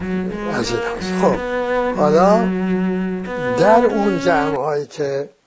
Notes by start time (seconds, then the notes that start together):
0.00 F#3
0.31 G#3
0.63 A#3
1.00 F#3
1.34 B3
1.94 F#3
3.26 B3
3.90 C#4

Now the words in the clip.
از این هست خب حالا در اون جمع هایی که